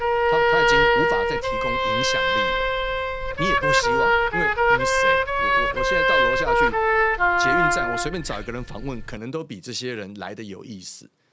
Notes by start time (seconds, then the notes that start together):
0.00 A#4
1.42 C5
3.36 C#5
3.61 C5
3.82 A#4
4.31 G#4
4.56 A#4
4.78 C5
5.26 C#5
5.75 C5
6.46 A#4
6.72 A4
7.18 F4